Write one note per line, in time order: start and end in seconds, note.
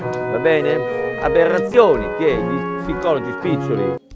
0.00 0.58 B2
0.00 0.58 D#4
0.00 0.86 F#4
0.00 0.57 B4
0.58 1.14 B3
0.58 0.87 B3
0.58 1.72 D#5
0.87 1.16 A#3
0.87 1.15 G#4
1.14 1.43 G#3
1.14 1.71 A#3
1.14 1.69 A#4
1.43 1.72 G3
1.69 1.97 G#3
1.69 2.30 D#4
1.69 2.84 G#4
1.69 2.27 B4
1.97 2.26 F#3
2.27 2.83 F3
2.27 3.73 C#4
2.27 2.84 C#5
2.83 3.40 F#3
2.83 3.41 F#4
2.90 3.14 B4
3.14 3.42 A#4
3.43 3.98 C#3
3.43 3.98 F4
3.43 3.98 G#4
3.73 3.98 B3